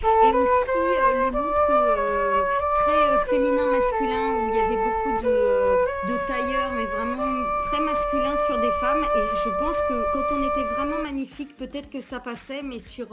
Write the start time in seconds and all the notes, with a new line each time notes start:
0.02 A4
0.31 B4
0.66 C5
1.32 D5
1.95 C#5
2.59 D5
3.26 B4
3.91 A4
5.22 B4
5.85 C#5
7.17 D5